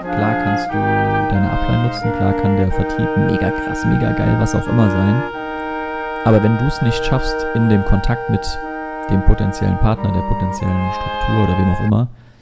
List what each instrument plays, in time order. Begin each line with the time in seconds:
0.00 bassoon F3, clarinet D4, oboe G#4
0.06 flute F5
0.66 bassoon D#3, clarinet D#4, oboe G4, flute G5
1.34 bassoon G#3, oboe C5, flute F5
2.01 bassoon A#3, clarinet D4, oboe A#4
2.67 bassoon D#3, clarinet D#4, flute G5
3.98 bassoon D#4
4.63 bassoon D4, clarinet F4, flute G#5
5.31 clarinet D#4, bassoon D#4, flute G5
6.65 bassoon D#3
8.61 bassoon D#4
9.95 bassoon G3, flute A#5
10.58 bassoon G#3, oboe C5, flute G#5